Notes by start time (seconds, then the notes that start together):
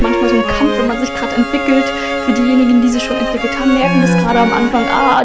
0.00 A#3 F4 A#4 C#5
0.26 C#5
0.43 G#3 G#4 D#5
0.67 C5
0.90 C#4 C#5 F5
2.92 C4 D#5
3.36 C#4 C#5 F5
3.60 F#5
3.82 F3 C#4 G#5
4.04 B4
4.27 F#3 A#4 F#5
4.49 G#3
4.73 A#3 C#5 F5
4.97 B4